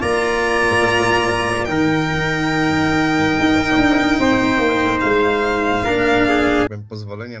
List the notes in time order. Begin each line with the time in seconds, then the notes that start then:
0.00 A#3 F4 D5 A#5
1.64 D#3 D#4 A#4 G5
3.39 D#4
3.76 D4
4.19 C4 C5
4.58 A#3
5.00 G#3 F5
5.83 A#3 D4 A#4
6.28 G#4